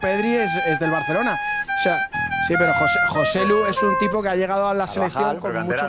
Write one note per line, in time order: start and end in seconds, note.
0.00 0.38 G#5
0.38 0.80 G5
0.82 1.66 G#5
1.67 2.09 G5
2.11 2.30 G#5
2.30 2.51 G5
2.52 3.13 F5
3.13 3.34 D#5
3.36 3.76 C#5
3.76 4.17 C5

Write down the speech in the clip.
Pedri es, es del Barcelona. O sea, sí, pero José, Joselu es un tipo que ha llegado a la selección con mucho